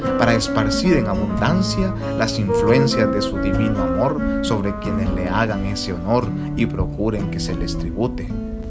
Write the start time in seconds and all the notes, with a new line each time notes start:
0.00 C4
0.41 C#4
0.83 F#3
1.27 G#3
1.97 C#3
2.47 A#3
2.89 C4
3.32 C#4
3.73 C4
4.15 C#4
4.62 G#3
5.01 C#3